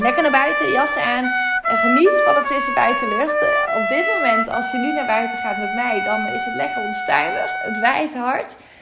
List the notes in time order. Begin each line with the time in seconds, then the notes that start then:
0.00 D5
1.22 F#5
1.63 E5
2.04 D5
2.44 C#5
3.26 D5
3.66 E5
4.51 F#5